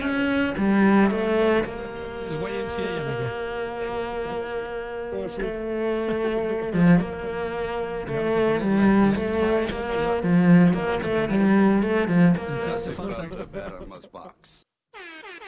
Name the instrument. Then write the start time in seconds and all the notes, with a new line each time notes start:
cello
0.00 C#4
0.57 G3
1.11 A3
1.64 A#3
5.41 A3
6.73 F3
7.00 A#3
8.07 A3
8.61 G3
9.15 A3
9.70 A#3
10.22 F3
10.73 A#3
11.02 A3
11.29 G3
11.82 A3
12.08 F3
12.37 A#3